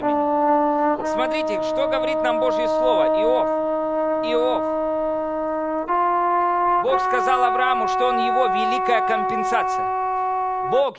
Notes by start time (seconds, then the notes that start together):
0.00 D4
1.00 D#4
5.87 F4
6.91 F#4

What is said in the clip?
меня. Смотрите, что говорит нам Божье Слово. Иов. Иов. Бог сказал Аврааму, что он его великая компенсация. Бог